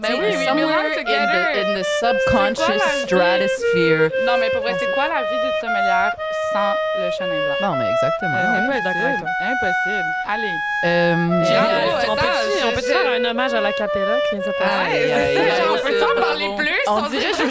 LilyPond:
\new Staff \with { instrumentName = "clarinet" } { \time 4/4 \tempo 4 = 117 dis''2 f''4 dis''8 d''8 | c''4 cis''4 c''4 ais'4 | c''4 cis''4 dis''4 f''4 | dis''2 cis''4 e''4 |
fis''4 gis''4 fis''2 | gis''2 e''4 cis''4~ | cis''4 b'4 cis''4 d''4 | cis''4 b'2 ais'4 | }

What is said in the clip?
Ben oui, we somewhere in the, in the subconscious stratosphere. Non, mais pour vrai, c'est quoi la vie d'une sommelière sans le chenin blanc? Bon, mais exactement. Euh, Impossible. Impossible. Allez. Euh, Bravo, on on peut faire un hommage à la capella qui vient de se passer? Aïe, Ouais, aïe, c'est ça. aïe, genre, on peut en parler plus? on dirait je veux